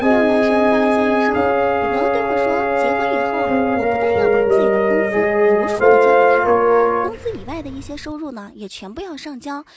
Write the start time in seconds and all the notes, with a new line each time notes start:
0.00 C4 G#4 D#5 G#5
1.34 C#4 C#5 F5
3.48 C4
3.80 A#3 A#4
4.14 G#3
4.46 G3 D#5
5.11 G#3 G#4
5.79 A3 F4 C5 F5
6.44 A#3 A#4 C#5